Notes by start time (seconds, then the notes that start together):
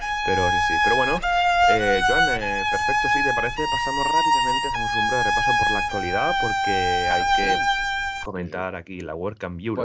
0.00 G#5
1.22 F5
1.79 F#5
2.40 G#5
3.56 A#5
4.74 G#5
5.89 G5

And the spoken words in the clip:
Pero sí, sí. Pero bueno, eh, Joan, eh, perfecto, sí, ¿te parece? Pasamos rápidamente, hacemos un breve repaso por la actualidad porque claro hay que, que sí. comentar aquí la WordCamp Europe.